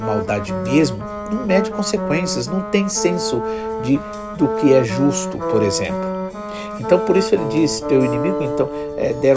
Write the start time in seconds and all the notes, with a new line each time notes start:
0.00 A3
0.26 G#3
0.46 F#3
0.99 G#3
1.47 A3
1.69 G#3
1.94 F#3
2.45 G#3
2.94 A3
3.92 G#3
4.38 A3
4.88 F#3
5.37 E3
5.87 F#3
6.32 G#3
6.81 A3
7.32 A2
7.80 D3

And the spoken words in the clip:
maldade mesmo, não mede consequências, não tem senso de do que é justo, por exemplo. Então, por isso ele diz: teu inimigo, então, é, der